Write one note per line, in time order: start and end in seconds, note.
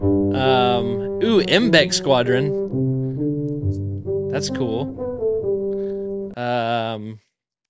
0.00 0.43 G2
0.43 1.33 G3
1.36 1.59 F#3
1.60 1.78 E3
1.78 2.23 F#3
2.24 2.69 G3
2.71 3.16 C3
3.16 3.61 D3
3.61 4.05 G2
4.05 4.48 G3
4.48 4.93 C4
4.97 5.19 B3
5.19 5.41 A3
5.42 6.32 G3